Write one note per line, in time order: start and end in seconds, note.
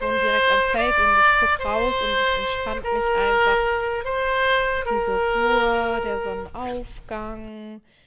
0.00 0.77 C5
0.77 1.58 D5
1.58 2.80 C5
2.83 4.04 A#4
4.04 4.85 C5
4.85 6.47 A#4